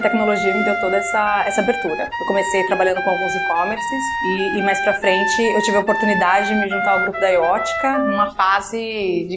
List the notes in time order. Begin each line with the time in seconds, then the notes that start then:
0.00 F5
1.25 G5
1.88 G#5
2.11 A#5
2.70 G#5
2.95 G5
3.55 G#5
3.76 A#5
4.37 G#5
4.58 G5
5.01 A5
5.42 A#5
5.86 A5
6.25 G5
6.69 F5
7.12 E5
7.30 F5
7.41 G5
7.55 E5
7.92 D5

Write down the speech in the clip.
tecnologia me deu toda essa, essa abertura. Eu comecei trabalhando com alguns e-commerces e, e mais para frente eu tive a oportunidade de me juntar ao grupo da Iótica numa fase de